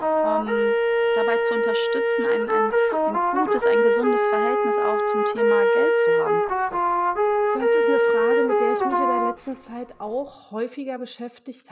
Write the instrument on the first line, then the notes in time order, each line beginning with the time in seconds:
trombone
0.00 D#4
0.47 A#4
2.47 A4
2.72 A#4
2.91 D#4
3.13 F4
3.35 F#4
3.46 G#4
3.61 A#4
4.03 G#4
5.36 A#4
6.25 G#4
6.49 F#4
6.72 F4
7.15 G#4
7.60 A#4
8.48 G#4
8.80 F#4
8.91 F4